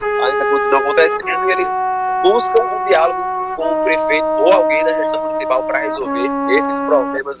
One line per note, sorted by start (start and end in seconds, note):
0.01 1.21 G#4
1.21 3.59 F#4
3.59 5.99 D#4
6.00 7.20 C#4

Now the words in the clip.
ainda continua acontecendo e eles buscam um diálogo com o prefeito ou alguém da gestão municipal para resolver esses problemas